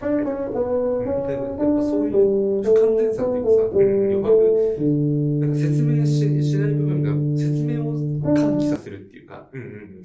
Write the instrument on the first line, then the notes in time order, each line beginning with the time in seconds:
tuba
0.01 D4
0.24 C#4
0.54 B3
1.05 C#4
1.58 D4
2.12 G3
2.64 A3
3.18 B3
3.43 A3
3.74 G3
4.25 A3
4.77 D3
8.24 D4